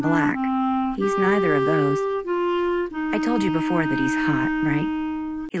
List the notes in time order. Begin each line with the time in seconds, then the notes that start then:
0.00 D4
0.32 C4
0.98 G4
2.24 F4
2.90 D#4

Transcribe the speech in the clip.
black. He's neither of those. I told you before that he's hot, right? He